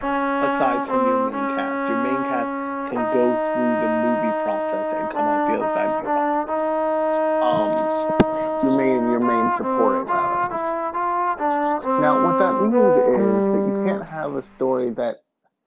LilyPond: \new Staff \with { instrumentName = "trombone" } { \time 4/4 \tempo 4 = 137 cis'2 c'4 cis'4~ | cis'2~ cis'8. dis'4~ dis'16~ | dis'2.~ dis'8. d'16~ | d'8. dis'4 d'4 dis'4~ dis'16~ |
dis'1~ | dis'4 f'4 c'4 f'4 | e'4 f'4 d'4 c'4~ | c'4 b4 g2 | }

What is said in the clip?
Aside from your main cast, your main cast can go through the movie process and come out the other side and be fine. Um, your main your main supporting rather. Now, what that means is that you can't have a story that